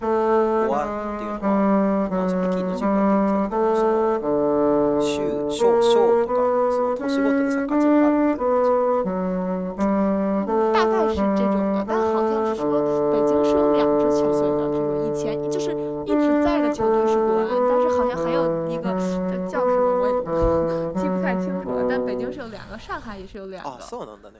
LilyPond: \new Staff \with { instrumentName = "bassoon" } { \time 4/4 \tempo 4 = 86 a4 gis4 g4 fis4 | g4 a4 d2 | ais4 b4 cis'4 d'4 | b4 fis4 g4 a4 |
g4 a4 d2~ | d2. d'4 | a4 b4 e4 fis4 | b4 e4 fis4 b,4 | }